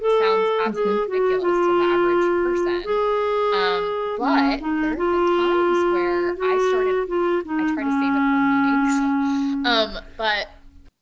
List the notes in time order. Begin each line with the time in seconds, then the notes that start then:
0.00 A4
0.73 G#4
1.07 F#4
1.41 F4
2.83 G#4
4.20 C#4
4.59 D#4
4.96 F4
6.36 F#4
7.07 F4
7.44 D#4
7.76 C#4